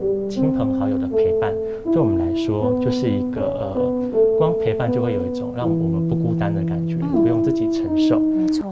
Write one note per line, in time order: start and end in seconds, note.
0.00 0.35 G3
0.35 1.10 C4
1.11 1.85 A3
1.85 2.60 E4
2.60 3.35 B3
3.36 3.73 C#4
3.74 4.11 B3
4.12 4.85 A3
4.85 5.60 B3
5.61 7.11 E3
7.13 7.86 E4
7.86 8.61 D#4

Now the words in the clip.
亲朋好友的陪伴，对我们来说就是一个呃，光陪伴就会有一种让我们不孤单的感觉，不用自己承受。没错。